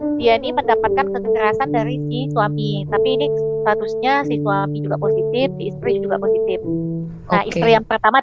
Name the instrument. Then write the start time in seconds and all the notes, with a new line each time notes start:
tuba
0.00 D4
0.21 C#4
0.41 B3
0.64 A3
0.84 G3
1.23 A3
1.64 D3
2.89 A3
4.22 D3
5.01 A3
5.40 F#3
5.83 G3
6.22 A3
6.64 E3